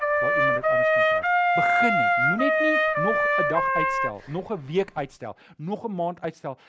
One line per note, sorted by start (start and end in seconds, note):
0.00 0.59 D5
0.62 1.22 D#5
1.22 2.38 F5
2.38 2.94 D#5
2.94 3.53 D5
3.54 4.14 C5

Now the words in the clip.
waar iemand dit anders kan kry. Begin net. Moenie net nie nog 'n dag uitstel, nog 'n week uitstel, nog 'n maand uitstel